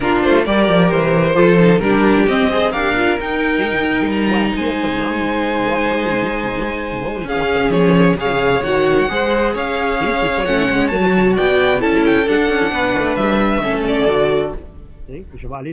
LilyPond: <<
  \new Staff \with { instrumentName = "violin" } { \time 4/4 \tempo 4 = 132 ais'8 c''8 d''4 c''2 | ais'4 dis''4 f''4 g''4~ | g''4 ais''4 gis''2~ | gis''1 |
f''4 cis''4 f''4 fis''4~ | fis''4 f''2 fis''4 | a''4 g''4 a''8 g''8 fis''4~ | fis''4 e''4. d''4. | }
  \new Staff \with { instrumentName = "violin" } { \time 4/4 f'4 ais'2 a'4 | g'4. c''8 ais'2~ | ais'2 c''2~ | c''1 |
gis'2 cis''2 | c''4 cis''2.~ | cis''4 d''4 a'2 | b'2 a'2 | }
  \new Staff \with { instrumentName = "viola" } { \time 4/4 d'4 g'2 f'8 dis'8 | d'4 c'8 gis'8 g'8 f'8 dis'4~ | dis'1~ | dis'1 |
cis'2 gis'4 fis'4 | gis'2. cis'4 | fis'2 e'4 d'4~ | d'2 cis'4 fis'4 | }
  \new Staff \with { instrumentName = "cello" } { \time 4/4 ais8 a8 g8 f8 e4 f4 | g4 c'4 d'4 dis'4~ | dis'4 g4 gis2~ | gis1 |
cis'4 f4 cis4 dis4 | gis4 cis'2 a8 gis8 | fis4 b4 cis'4 d'8 cis'8 | b8 a8 g4 a4 d4 | }
>>